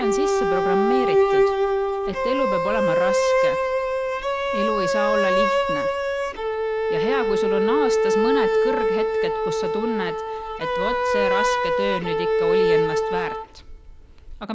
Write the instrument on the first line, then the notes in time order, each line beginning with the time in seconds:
violin
0.00 G4
2.14 C5
4.22 C#5
6.36 A4
10.59 B4
12.03 A4